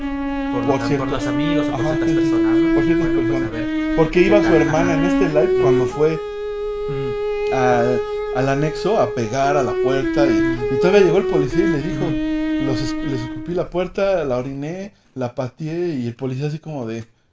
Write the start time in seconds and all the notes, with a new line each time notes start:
0.00 C#4
1.18 D4
1.76 E4
3.51 D#4
4.14 E4
4.73 C#4
5.30 F#4
5.90 G#4
9.43 F#4
10.02 E4
10.57 G#4
11.17 F#4
11.51 E4
11.79 D#4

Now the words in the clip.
por, Por los, por ciertos- los amigos o por Ajá, ciertas sí, sí. personas, ¿no? Por ciertas Bueno, pues, personas. a ver. Porque iba ¿Qué su hermana Ajá. en este live cuando Mm. fue Mm, a- al anexo a pegar a la puerta y, Mm. y todavía llegó el policía y le dijo, mm, los es- les escupí la puerta, la oriné, la pateé y el policía así como de,